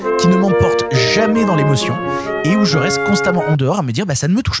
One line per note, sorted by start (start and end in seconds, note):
0.00 0.47 A3
0.00 0.44 C4
0.00 0.90 F4
0.00 0.46 C5
0.46 0.91 A#3
0.46 1.37 A#3
0.46 0.91 D5
0.91 1.36 G3
0.91 1.79 D#4
0.91 1.34 D#5
1.34 1.57 G#3
1.34 2.01 G#3
1.34 1.78 C5
1.57 1.79 F#3
1.79 2.03 F3
1.79 2.24 F4
1.79 2.24 C#5
2.01 2.23 C#3
2.01 2.45 C#4
2.23 2.68 G#3
2.23 2.46 F#4
2.23 2.70 D#5
2.46 2.69 C4
2.46 3.55 G#4
2.69 3.55 C#3
2.69 3.36 C#4
2.69 3.37 F5
3.37 3.55 D#4
3.37 3.55 F#5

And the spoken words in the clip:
qui ne m'emporte jamais dans l'émotion, et où je reste constamment en dehors à me dire, bah, ça ne me touche